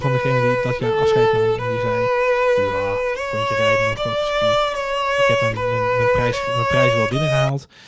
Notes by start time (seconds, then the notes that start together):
0.01 B4
0.81 A4
1.58 B4
3.16 C#5
3.96 D5
4.74 C#5
5.55 B4
6.32 C#5
7.12 D#5